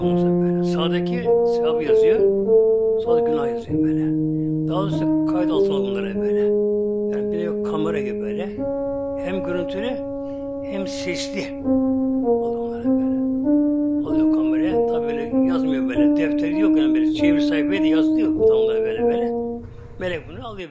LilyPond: \new Staff \with { instrumentName = "tuba" } { \time 4/4 \tempo 4 = 98 f2 ais4 a8 g8 | a4 ais4 dis2 | dis'4 g4 gis2~ | gis2 cis'2~ |
cis'2. c'4 | ais4 c'4 d'4 dis'4 | ais4 c'4 d'4 dis'4 | d'4 dis'4 a4 ais4 | }